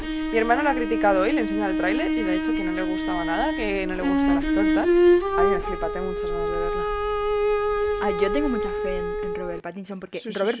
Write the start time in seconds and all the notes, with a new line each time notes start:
0.00 D#4
4.01 C#4
4.42 D#4
4.83 F4
5.21 G4
5.63 G#4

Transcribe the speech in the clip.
mi hermano lo ha criticado hoy, le he enseñado el tráiler y le ha dicho que no le gustaba nada, que no le gusta el actor, tal. A mí me flipa, tengo muchas ganas de verla. Ah, yo tengo mucha fe en, en Robert Pattinson, porque Sí, Robert sí.